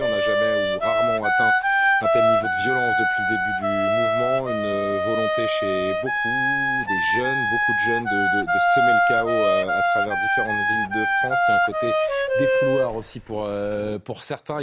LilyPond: \new Staff \with { instrumentName = "clarinet" } { \time 4/4 \tempo 4 = 149 d''2 e''4 fis''4 | g''4 e''4 fis''2~ | fis''4 e''2 dis''4~ | dis''2. gis''4~ |
gis''4 a''4 gis''2 | fis''4 f''2 dis''4 | f''4 g''4 gis''4 g''4 | f''4 dis''4 cis''8 c''4. | }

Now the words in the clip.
On n'a jamais ou rarement atteint un tel niveau de violence depuis le début du mouvement. Une volonté chez beaucoup, des jeunes, beaucoup de jeunes de, semer le chaos à, à, travers différentes villes de France. Il y a un côté défouloir aussi pour, euh, pour certains.